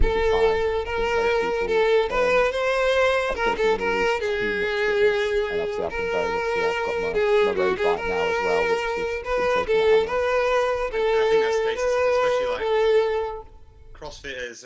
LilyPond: \new Staff \with { instrumentName = "violin" } { \time 4/4 \tempo 4 = 143 a'2 ais'2 | a'4 b'4 c''2 | ais'8 a'8 ais'4 gis'2~ | gis'2 ais'2~ |
ais'4 gis'4 fis'8 gis'8 ais'4~ | ais'2 b'4 a'4 | b'2 a'2 | b'2 a'2 | }